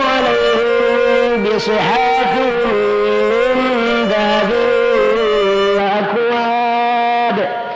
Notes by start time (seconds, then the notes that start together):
0.00 D5
0.66 C5
1.28 A#4
2.60 C5
3.85 D5
4.51 C5
5.16 D5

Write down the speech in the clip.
عليهم بصحاف من ذهب وأكواب.